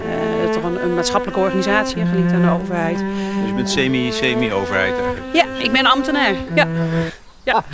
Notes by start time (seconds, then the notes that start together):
0.00 A3
0.63 B3
1.29 C4
1.94 F3
2.58 G3
3.87 A3
4.52 B3
5.17 C4
6.48 E3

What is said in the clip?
uh, toch een, een, maatschappelijke organisatie, gelinkt aan de overheid. Dus je bent semi, semi-overheid eigenlijk? Ja, ik ben ambtenaar. Ja. Ja.